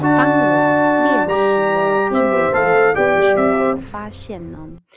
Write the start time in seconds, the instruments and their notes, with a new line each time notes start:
0.00 tuba D4, trombone F#4, horn D5, trumpet A5
1.26 tuba G3, trombone G4, trumpet A#5
2.10 tuba C4, horn C5, trumpet E5
2.30 tuba B3
2.52 tuba A3, trombone A4, trumpet F5
2.94 tuba B3, trombone G4, horn D5, trumpet G5
3.18 tuba G3
3.36 tuba C4, trumpet E5
3.57 horn C5